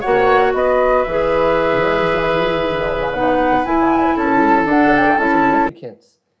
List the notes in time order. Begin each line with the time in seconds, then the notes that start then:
0.00 A#3 F#4 C#5 F#5
0.53 B3 B4 D#5
1.02 E3 E5
1.09 G#4
3.13 B3 D#4 F#5
3.64 E4 G#5
4.15 C#4 A4 A5
4.64 D4 F#5
4.95 G5
5.17 C#4 E4 A5